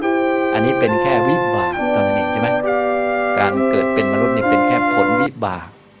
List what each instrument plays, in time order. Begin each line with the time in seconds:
0.00 tuba E4, trombone G4, horn C5, trumpet G5
0.87 trombone F4, tuba F4, trumpet A5
1.73 trombone D4, horn D5, trumpet G5
1.79 tuba B3
2.62 trombone G4, trumpet F5
3.50 tuba C4, horn C5, trumpet E5
4.41 tuba D4, trombone F4, trumpet F5
4.86 horn B4